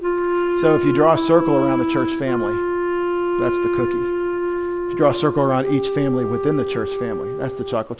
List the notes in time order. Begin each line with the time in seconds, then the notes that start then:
0.00 F4
1.11 E4
2.23 F4
5.57 G4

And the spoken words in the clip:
So if you draw a circle around the church family, that's the cookie. If you draw a circle around each family within the church family, that's the chocolate